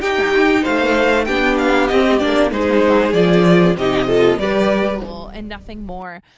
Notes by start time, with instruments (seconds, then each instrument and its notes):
0.00 viola D#4, cello D#4, violin G4 G5
0.62 cello A3, violin C5 F5
1.24 cello B3, viola D4, violin G4 G5
1.58 violin F5
1.87 viola C4, cello C4, violin D#5
2.18 cello A#3, viola D4, violin D5
2.50 cello G#3, viola D#4, violin G#4 C5
3.12 cello F3, viola F4, violin D5
3.75 cello C3, viola D#4, violin G4 D#5
4.07 viola F4, violin A4
4.37 cello G3, viola G4, violin B4 D5